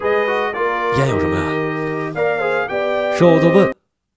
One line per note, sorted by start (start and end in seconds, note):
0.00 0.54 G#3
0.00 0.26 G#4
0.00 0.52 B4
0.00 0.53 D#5
0.26 0.53 F#4
0.53 1.08 A#3
0.53 1.07 F4
0.53 2.15 A#4
0.53 1.06 D5
1.06 2.14 D#3
1.06 2.14 G4
1.06 2.13 D#5
2.14 2.68 A#3
2.14 2.41 A#4
2.14 2.38 D5
2.14 2.68 F5
2.38 2.67 G#4
2.38 2.65 C5
2.68 3.23 B3
2.68 3.72 G4
2.68 3.22 D5
2.68 3.20 G5
3.20 3.72 C4
3.20 3.72 C5
3.20 3.72 D#5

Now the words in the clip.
烟有什么呀？瘦子问。